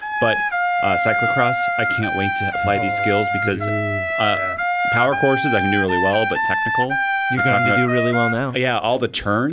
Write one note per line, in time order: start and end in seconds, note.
0.00 0.51 G#5
0.51 2.02 F5
2.02 2.52 G5
2.52 3.54 F5
3.59 4.57 E5
4.57 5.08 F5
5.11 5.87 G5
5.87 6.13 A5
6.13 6.34 G5
6.34 6.85 A5
6.89 7.37 G5
7.37 7.87 F5
7.87 8.12 D#5
8.12 8.37 F5